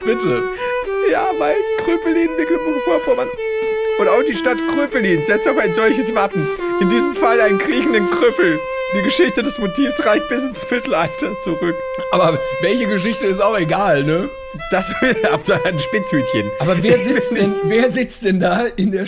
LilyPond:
\new Staff \with { instrumentName = "violin" } { \time 4/4 \tempo 4 = 107 fis'4 b'8 g'8 a'2 | b'2 a'4.~ a'16 e'16~ | e'8. a'2~ a'8 g'8 f'16~ | f'8. g'4 f'4 c''4~ c''16~ |
c''8. d''2 c''4~ c''16~ | c''1~ | c''2 e''4 a'8 b'8 | c''2 b'4 g'4 | }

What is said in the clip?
Bitte. Ja, weil Kröpelin, Mecklenburg-Vorpommern. Und auch die Stadt Kröpelin setzt auf ein solches Wappen. In diesem Fall einen kriechenden Krüppel. Die Geschichte des Motivs reicht bis ins Mittelalter zurück. Aber welche Geschichte ist auch egal, ne? Das ab so ein Spitzhütchen. Aber wer sitzt denn, wer sitzt denn da in der